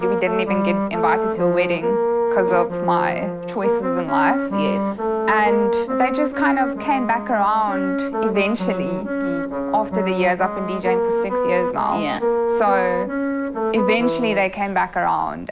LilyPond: \new Staff \with { instrumentName = "bassoon" } { \time 4/4 \tempo 4 = 133 ais8 a8 g4 a4 f4 | ais2 f2 | ais8 c'8 cis'4 g4 a4 | ais4 c'4 cis'4 gis4~ |
gis4 cis'4 a8 gis8 fis4 | cis'4 cis4 fis4 gis4 | ais4 b4 gis4 ais4 | b4 cis'4 a8 b8 e4 | }